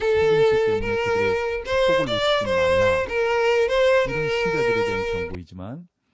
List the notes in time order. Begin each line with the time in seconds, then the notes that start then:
0.00 A4
0.81 A#4
1.65 C5
2.06 D5
2.45 C5
3.09 A#4
3.68 C5
4.07 A#4